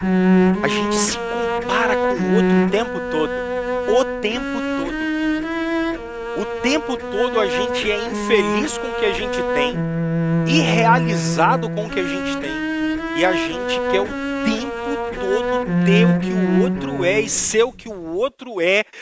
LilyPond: \new Staff \with { instrumentName = "cello" } { \time 4/4 \tempo 4 = 111 fis4 gis4 ais4 b4 | fis4 b2. | cis'4 dis'4 e'4 ais4~ | ais4 b4. ais8 gis4 |
ais4 b4 e2~ | e2 cis'4 dis'4 | e'4 b4 cis'4 ais4 | b4 f4 fis4 cis4 | }